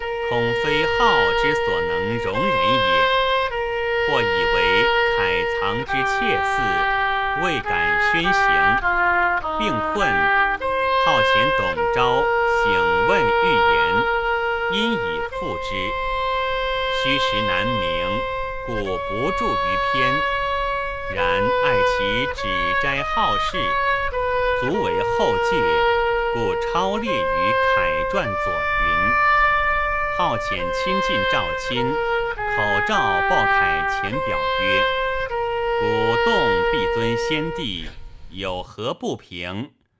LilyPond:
\new Staff \with { instrumentName = "oboe" } { \time 4/4 \tempo 4 = 51 ais'2 c''4 ais'4~ | ais'4 g'4. gis'8 g'8 f'8 | dis'8 g'8 c''4 ais'2~ | ais'4 c''2. |
cis''2 b'4 cis''8 dis''8 | cis''8 b'8 ais'2 c''4 | d''2 c''4 ais'8 gis'8 | g'4 c''4 ais'2 | }